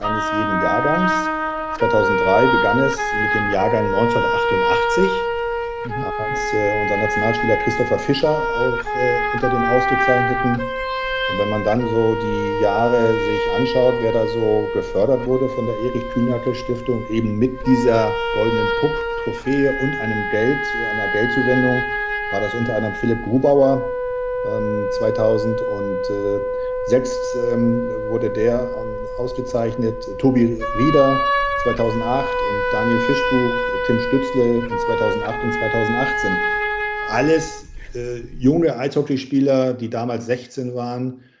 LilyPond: \new Staff \with { instrumentName = "oboe" } { \time 4/4 \tempo 4 = 51 dis'4. ais'4 gis'8 ais'4~ | ais'4 gis'2 ais'8 gis'8 | g'4 c''4 ais'2~ | ais'4 c''2 ais'4~ |
ais'8 gis'2.~ gis'8 | b'1~ | b'2 cis''4 b'4~ | b'4. ais'8 gis'2 | }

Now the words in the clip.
eines jeden Jahrgangs. 2003 begann es mit dem Jahrgang 1988, mhm. als äh, unser Nationalspieler Christopher Fischer auch äh, unter den Ausgezeichneten. Und wenn man dann so die Jahre sich anschaut, wer da so gefördert wurde von der Erich Kühnackel Stiftung, eben mit dieser goldenen Puck-Trophäe und einem Geld, einer Geldzuwendung, war das unter anderem Philipp Grubauer. Ähm, 2006 ähm, wurde der ähm, ausgezeichnet, Tobi Rieder 2008 und Daniel Fischbuch, Tim Stützle in 2008 und 2018. Alles äh, junge Eishockeyspieler, die damals 16 waren,